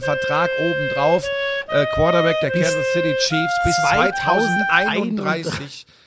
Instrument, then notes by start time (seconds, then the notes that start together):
clarinet
0.01 C5
1.22 C#5
1.67 D#5
2.47 C5
3.30 F5
4.11 G5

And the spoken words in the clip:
Vertrag obendrauf, äh, Quarterback der Kansas City Chiefs bis 2031.